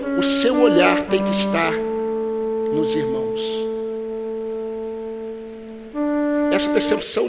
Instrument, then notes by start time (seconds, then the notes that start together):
bassoon
0.00 C#4
0.51 D4
1.07 G3
1.60 A3
5.92 D4